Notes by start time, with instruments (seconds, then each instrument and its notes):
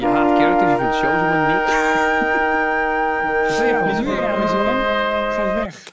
0.00 bassoon D4, clarinet F4, oboe A#4, flute F5
0.78 bassoon D#4, clarinet D#4, flute G5
3.23 bassoon D#3
4.04 bassoon G#3, oboe C5, flute D#5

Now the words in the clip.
Je haat characters, je vindt shows helemaal niks. Wat ben je Ja, voor wat doe je voor- eigenlijk, Jorn? Ga eens weg.